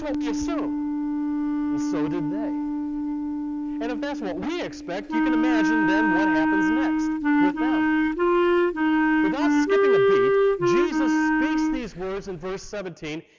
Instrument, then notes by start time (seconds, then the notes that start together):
clarinet
0.00 D4
5.09 D#4
7.20 D4
7.53 D#4
8.15 F4
8.72 D#4
9.37 D4
9.66 G4
10.58 F4
10.87 D#4